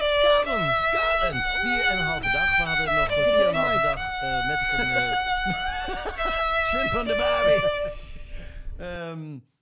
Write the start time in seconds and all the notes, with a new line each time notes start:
0.00 D5
0.45 E5
1.32 F#5
2.23 G5
2.66 F#5
2.86 E5
3.09 D5
3.53 E5
3.96 F#5
6.16 E5
7.05 D5